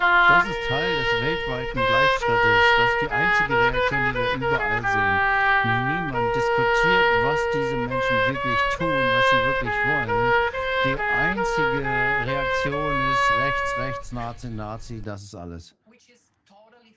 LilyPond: \new Staff \with { instrumentName = "oboe" } { \time 4/4 \tempo 4 = 137 f'4 ais'2. | c''4 ais'2 gis'4 | ais'8 b'8 gis'8 b'8 ais'8 gis'8 g'4~ | g'2 ais'2~ |
ais'2 c''4 cis''4 | c''2 gis'4 ais'4 | c''4 gis'4 ais'4 gis'4 | c''4 cis''2. | }